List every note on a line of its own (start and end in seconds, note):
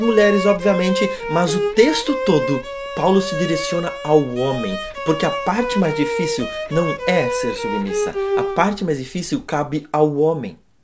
0.00 0.58 C#5
0.59 1.17 C5
1.18 1.46 A#4
1.46 1.75 G#4
1.75 2.04 A#4
2.04 2.62 C5
2.62 4.35 C#5
4.35 4.94 D#5
4.94 5.52 C#5
5.56 5.82 B4
5.82 6.38 A#4
6.38 6.68 D#5
6.70 6.98 C#5
6.98 7.55 B4
7.55 7.84 A#4
7.88 8.13 G#4
8.13 8.71 G4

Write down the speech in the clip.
mulheres, obviamente, mas o texto todo Paulo se direciona ao homem, porque a parte mais difícil não é ser submissa. A parte mais difícil cabe ao homem.